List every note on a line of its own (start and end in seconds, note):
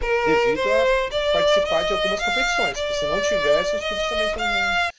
0.01 0.55 A#4
0.55 1.09 C5
1.11 1.65 D5
1.65 2.19 D#5
2.19 2.73 F5
2.75 3.81 D5
3.81 4.35 D#5
4.38 4.90 F5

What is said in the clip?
devido a participar de algumas competições, porque se não tivesse, os clubes também não,